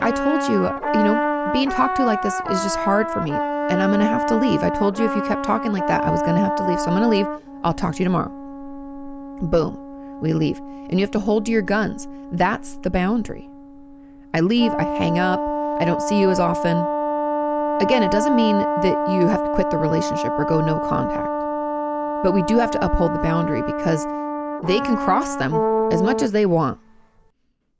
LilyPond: \new Staff \with { instrumentName = "trombone" } { \time 4/4 \tempo 4 = 73 cis'4 d'4 fis'4 e'4 | d'2 cis'4 d'4~ | d'4 cis'2.~ | cis'1~ |
cis'4.~ cis'16 d'2~ d'16~ | d'1~ | d'1~ | d'2 cis'4 a4 | }